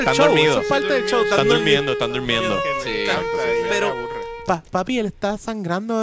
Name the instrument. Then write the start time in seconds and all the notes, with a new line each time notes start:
violin
0.00 A#4
0.57 G#4
2.29 C#5
2.84 A#4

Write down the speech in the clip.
Están show. dormidos. Eso es parte del show. Están durmiendo, están durmiendo. Sí. Exacto, Pero-. Pa- papi, él está sangrando